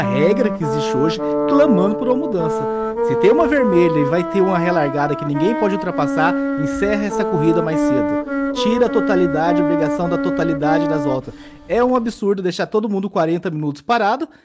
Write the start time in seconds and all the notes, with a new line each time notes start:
0.00 G3
0.60 A3
1.16 D3
2.37 A3
2.94 A#3
3.55 B3
4.13 E4
5.33 D#4
5.88 C#4
7.09 A3
7.68 D4
8.25 C#4
8.54 B3
8.83 C#4
9.43 D4
10.01 C#4
10.60 D4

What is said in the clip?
regra que existe hoje, clamando por uma mudança. Se tem uma vermelha e vai ter uma relargada que ninguém pode ultrapassar, encerra essa corrida mais cedo. Tira a totalidade, obrigação da totalidade das voltas. É um absurdo deixar todo mundo 40 minutos parado